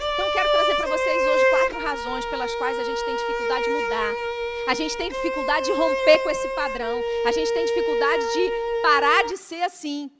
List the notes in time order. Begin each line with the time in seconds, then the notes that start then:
0.00 D5
0.85 C5
1.71 A#4
5.10 C5
6.79 A#4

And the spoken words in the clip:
Então, quero trazer para vocês hoje quatro razões pelas quais a gente tem dificuldade de mudar. A gente tem dificuldade de romper com esse padrão. A gente tem dificuldade de parar de ser assim.